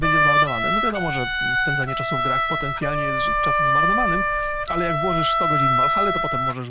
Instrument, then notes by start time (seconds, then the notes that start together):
oboe
0.02 D5
0.46 E5
0.94 F#5
1.87 E5
2.81 D5
4.67 E5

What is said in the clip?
będzie zmarnowany. No wiadomo, że spędzanie czasu w grach potencjalnie jest czasem zmarnowanym, ale jak włożysz 100 godzin w Valhalla, to potem możesz